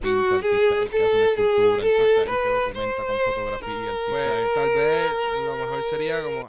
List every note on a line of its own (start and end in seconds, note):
0.03 0.42 F#4
0.42 0.87 G#4
0.91 1.37 A4
1.37 1.82 G#4
1.82 2.26 A4
2.26 2.71 B4
2.74 3.61 C5
3.61 6.42 A#4